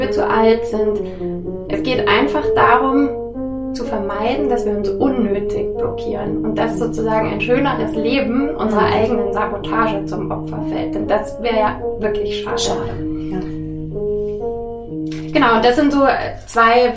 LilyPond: \new Staff \with { instrumentName = "tuba" } { \time 4/4 \tempo 4 = 125 gis4 ais8 gis8 fis8 f8 fis8 dis8 | gis4 a4 ais4 c'4 | cis'4 gis4 g4 gis4 | ais4 dis2. |
dis'8 d'8 c'8 ais8 gis4 ais4 | dis2 dis'4 cis'4 | b8 ais8 gis4 ais4 dis4~ | dis4 gis4 ais4 dis4 | }